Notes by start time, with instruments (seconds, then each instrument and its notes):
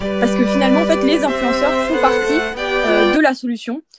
0.00 cello G3, viola G4, violin B4 D5
1.26 cello C4, violin C5 E5
1.89 cello B3, viola A4, violin F#5
2.24 cello A3
2.53 cello B3, viola G4, violin D5 G5
2.86 viola F4